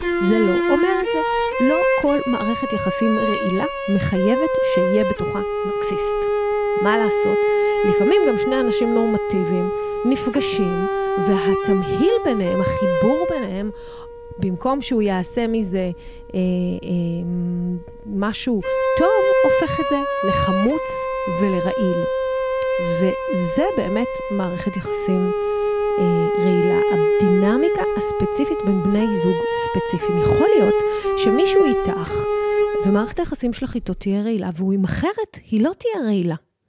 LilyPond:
\new Staff \with { instrumentName = "violin" } { \time 4/4 \tempo 4 = 58 f'4 ais'8 c''8 cis''2 | c''4 gis'2.~ | gis'2 g'2 | c''4 ais'2.~ |
ais'2 c''4 cis''4 | c''1 | gis'1 | ais'4 gis'4 g'4 gis'4 | }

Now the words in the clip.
זה לא אומר את זה. לא כל מערכת יחסים רעילה מחייבת שיהיה בתוכה נרקסיסט. מה לעשות? לפעמים גם שני אנשים נורמטיביים נפגשים, והתמהיל ביניהם, החיבור ביניהם, במקום שהוא יעשה מזה אה, אה, משהו טוב, הופך את זה לחמוץ ולרעיל. וזה באמת מערכת יחסים רעילה. הדינמיקה הספציפית בין בני זוג ספציפיים. יכול להיות שמישהו איתך, ומערכת היחסים שלך איתו תהיה רעילה, והוא עם אחרת, היא לא תהיה רעילה.